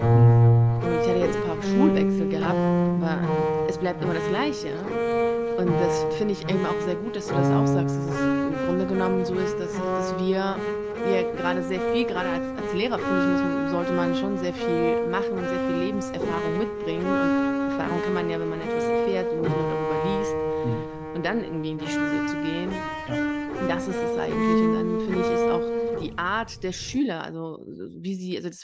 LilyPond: \new Staff \with { instrumentName = "double bass" } { \time 4/4 \tempo 4 = 74 ais,4 ais8 gis8 g4 f4 | dis4 gis4 ais4 dis4 | gis4 cis4 cis'8 c'8 ais8 gis8 | fis4 gis8 ais8 c'8 ais8 c'8 gis8 |
cis'4 c'4 ais4 c'4 | gis4 cis'4 gis4 ais4 | dis2. d'4 | dis'8 d'8 c'8 ais8 a4 ais4 | }